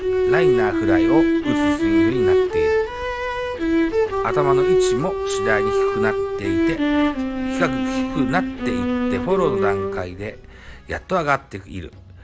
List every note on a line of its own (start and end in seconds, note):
0.00 0.71 F#4
0.71 1.43 E4
1.43 1.78 D4
1.78 2.12 E4
2.12 2.47 F#4
2.50 2.86 A4
2.86 3.57 B4
3.58 3.91 E4
3.91 4.09 A4
4.09 4.27 G4
4.28 4.99 F#4
4.99 6.42 G4
6.44 6.77 E4
6.77 7.13 D4
7.13 8.56 C4
8.59 9.28 B3
9.28 10.00 G3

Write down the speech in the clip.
ライナーフライを打つスイングになっている。頭の位置も次第に低くなっていて、低く低くなっていってフォローの段階でやっと上がっている。